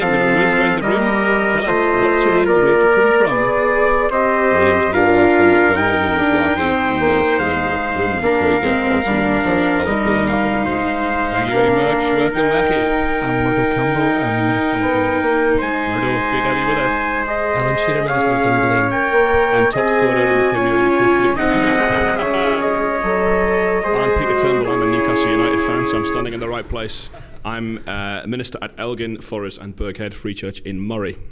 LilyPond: <<
  \new Staff \with { instrumentName = "trumpet" } { \time 4/4 \tempo 4 = 73 f''4 dis''2 d''4~ | d''4 dis''4 f''4 g''4~ | g''4 f''2. | dis''8 f''2~ f''8 g''4~ |
g''2. gis''4~ | gis''4 dis''4 f''4 g''4 | gis''2 fis''4 e''8 dis''8~ | dis''2 cis''2 | }
  \new Staff \with { instrumentName = "trumpet" } { \time 4/4 a'4 ais'4 c''4 ais'4 | d''4 c''4 ais'2 | c''2 ais'2~ | ais'4 c''4 ais'2~ |
ais'2. c''4~ | c''2 cis''2 | dis''4 cis''4 dis''4 cis''4~ | cis''4 c''4 gis'2 | }
  \new Staff \with { instrumentName = "viola" } { \time 4/4 c'4 g'4 f'4. ais'8 | gis'4 g'4 f'4 dis'4~ | dis'2 d'8 c'8 d'4 | dis'2 d'4 dis'4~ |
dis'1~ | dis'4 gis'2 ais'4 | gis'8 fis'8 f'4 dis'8 gis'4. | a'4 gis'8 fis'8 e'2 | }
  \new Staff \with { instrumentName = "bassoon" } { \time 4/4 f4 g4 a4 ais4 | b4 c'4 d'4 dis'8 d'8 | c'8 ais8 gis4 ais8 gis8 g8 f8 | g4 gis4 ais4 dis4~ |
dis4 dis'4 b8 ais8 gis4~ | gis2 cis'4~ cis'16 ais8. | c'4 cis'4 c'4 cis'4 | fis4 gis4 cis2 | }
>>